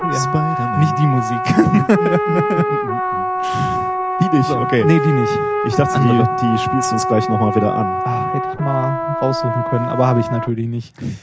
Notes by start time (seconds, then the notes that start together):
0.00 F#4
1.94 G#4
2.87 F#4
4.80 G#4
5.71 F#4
8.58 E4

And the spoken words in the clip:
Ja. Spider-Man. Nicht die Musik. die nicht, So, okay. Nee, die nicht. Ich dachte, die, andere. die spielst du uns gleich nochmal wieder an. Ah, hätte ich mal raussuchen können, aber habe ich natürlich nicht.